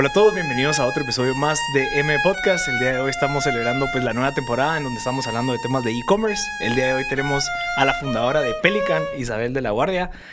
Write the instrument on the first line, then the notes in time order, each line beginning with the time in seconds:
violin
0.00 G#5
1.18 A#5
1.77 G#5
2.34 F#5
2.92 F5
4.09 A#5
6.26 G#5
7.16 F#5
7.44 F5
8.03 D#5
8.62 C#5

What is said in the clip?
Hola a todos, bienvenidos a otro episodio más de M Podcast. El día de hoy estamos celebrando pues la nueva temporada en donde estamos hablando de temas de e-commerce. El día de hoy tenemos a la fundadora de Pelican, Isabel de la Guardia.